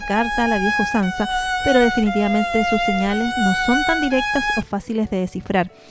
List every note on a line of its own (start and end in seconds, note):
0.00 1.02 G#5
1.02 2.05 F#5
2.05 3.08 F5
3.08 4.11 F#5
4.11 4.62 G#5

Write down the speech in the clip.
carta a la vieja usanza, pero definitivamente sus señales no son tan directas o fáciles de descifrar.